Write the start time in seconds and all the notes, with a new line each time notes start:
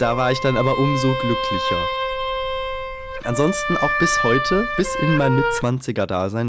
0.00 C5
3.22 D5
4.83 C5
5.20 A#4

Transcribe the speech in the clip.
da war ich dann aber umso glücklicher. Ansonsten auch bis heute, bis in mein Mitzwanziger-Dasein,